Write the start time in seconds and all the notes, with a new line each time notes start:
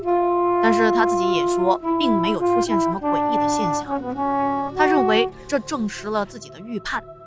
0.00 F4
1.79 E4
2.37 F4
2.65 E4
2.98 D4
3.84 C#4
4.00 B3
4.13 C#4
4.72 F#4